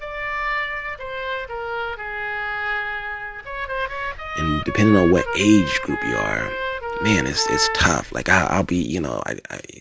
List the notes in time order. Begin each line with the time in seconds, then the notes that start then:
0.00 D5
0.98 C5
1.49 A#4
1.97 G#4
3.45 C#5
3.68 C5
3.88 C#5
4.18 D#5
4.66 C#5
5.14 C5
5.25 A#4
5.39 C5
5.88 G#4
6.37 C5
6.81 A#4
7.36 A4